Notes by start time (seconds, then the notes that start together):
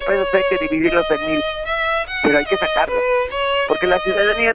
0.00 C#5
0.84 D#5
1.65 E5
2.07 F#5
2.45 D#5
2.87 B4
3.30 C#5
3.68 D#5